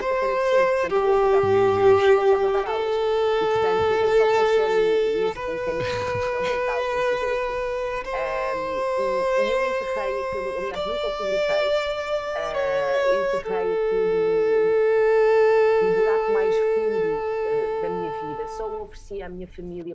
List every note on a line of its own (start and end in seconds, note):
0.00 0.89 C5
0.89 2.66 G4
2.66 5.34 A4
5.35 8.04 B4
8.04 10.73 C5
10.74 12.53 D5
12.53 13.43 C#5
13.43 18.80 A4